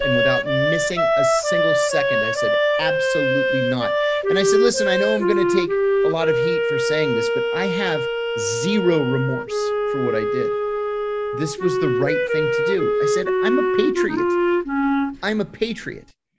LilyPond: \new Staff \with { instrumentName = "clarinet" } { \time 4/4 \tempo 4 = 127 cis''4 d''4 e''4 d''4 | cis''4 d''4 c''2 | d''4 g'4 c''4 f'4 | g'4 ais'2.~ |
ais'1 | gis'1~ | gis'8 fis'4 b'8 ais'4 gis'4 | fis'4. f'16 dis'16 f'4 cis'4 | }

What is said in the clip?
And without missing a single second, I said, absolutely not. And I said, listen, I know I'm going to take a lot of heat for saying this, but I have zero remorse for what I did. This was the right thing to do. I said, I'm a patriot. I'm a patriot.